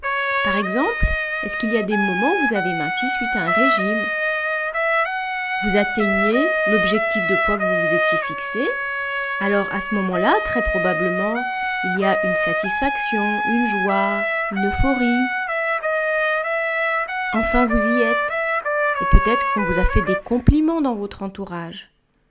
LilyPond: \new Staff \with { instrumentName = "trumpet" } { \time 4/4 \tempo 4 = 95 cis''4 dis''2 gis''4 | fis''4. e''8 dis''4. e''8 | fis''4. e''8 dis''4 e''4 | dis''4 cis''2. |
dis''2 fis''4 dis''4 | gis''2 e''4 fis''4~ | fis''8 e''8 dis''4 e''4 fis''8 e''8 | d''4 e''8 d''8 cis''4 b'8 cis''16 d''16 | }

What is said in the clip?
Par exemple, est-ce qu'il y a des moments où vous avez minci suite à un régime? Vous atteignez l'objectif de poids que vous vous étiez fixé alors à ce moment-là, très probablement, il y a une satisfaction, une joie, une euphorie. Enfin, vous y êtes. Et peut-être qu'on vous a fait des compliments dans votre entourage.